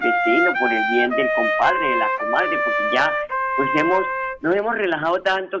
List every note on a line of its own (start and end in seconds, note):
0.00 0.54 F5
0.54 1.09 G5
1.10 1.63 D#5
1.63 2.18 C5
2.18 3.28 D5
3.29 4.39 C5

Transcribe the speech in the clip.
vecino, por el bien del compadre, de la comadre, porque ya pues hemos nos hemos relajado tanto